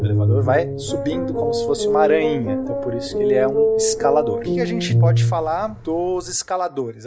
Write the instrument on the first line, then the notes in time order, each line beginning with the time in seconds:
tuba
0.00 G#2
0.43 C#3
0.88 C#4
1.11 C4
1.34 A#3
1.77 G#3
2.20 A#3
2.46 C4
2.65 C#4
3.12 G#3
3.53 A3
3.99 A#3
4.45 F3
4.88 A#2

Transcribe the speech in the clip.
O elevador vai subindo como se fosse uma aranha. Então por isso que ele é um escalador. O que, que a gente pode falar dos escaladores?